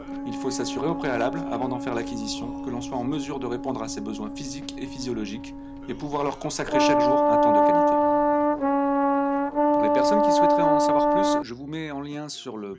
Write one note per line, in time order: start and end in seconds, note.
0.00 6.67 C#4
6.68 8.57 D4
8.57 9.52 C#4
9.52 11.42 D4